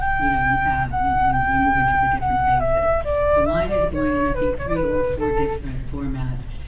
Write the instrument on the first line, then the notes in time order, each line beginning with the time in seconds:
flute
0.00 G5
0.90 F#5
1.32 G5
2.19 F#5
2.60 E5
3.04 D5
3.45 E5
3.68 D5
3.93 C#5
4.34 B4
4.58 C#5
4.67 D5
4.75 B4
5.19 A4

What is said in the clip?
you know, you have, you, you move into the different phases. So mine is going in, I think, three or four different formats.